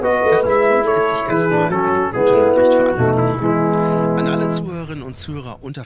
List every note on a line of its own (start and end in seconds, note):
0.00 0.21 B3
0.00 0.44 F#4
0.00 0.85 B4
0.00 0.45 D#5
0.23 0.44 A3
0.44 0.83 G#3
0.44 1.50 E4
0.44 0.86 E5
0.83 1.25 A3
0.83 1.26 A4
0.83 1.28 C#5
1.26 1.69 E3
1.26 1.68 G#4
1.26 1.70 B4
1.50 1.71 D4
1.69 2.11 F#3
1.69 2.13 C#4
1.69 2.12 F#4
1.69 2.12 A4
2.12 2.32 G#3
2.12 2.96 B3
2.12 2.95 E4
2.12 2.54 G#4
2.32 2.53 A3
2.53 2.96 B3
2.53 3.17 F#4
2.95 3.38 B2
2.95 3.38 A3
2.95 3.37 D#4
3.17 4.65 E4
3.38 4.65 E3
3.38 4.65 G#3
3.38 4.66 B3